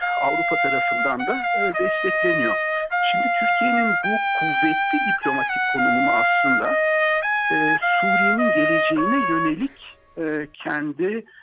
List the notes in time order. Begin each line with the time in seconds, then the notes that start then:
0.00 F5
1.18 F#5
1.42 F5
1.73 D#5
2.90 F5
4.03 G5
5.21 G#5
5.49 F#5
5.77 F5
6.64 D#5
7.21 G#5
7.81 F5
8.38 D#5
8.96 C#5